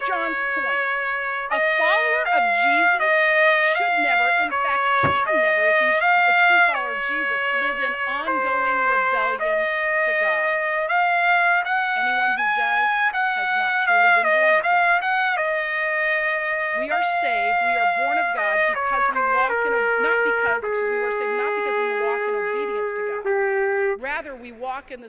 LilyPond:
\new Staff \with { instrumentName = "trumpet" } { \time 4/4 \tempo 4 = 80 cis''2 dis''4 f''4 | dis''4 f''4 cis''4 dis''4 | f''4 cis''2 c''4~ | c''8 dis''2 f''4 fis''8~ |
fis''8 gis''4 fis''4 f''8 dis''8 f''8 | fis''8 dis''2 f''4.~ | f''8 dis''8 cis''8 c''8 ais'4. gis'8~ | gis'2. g'4 | }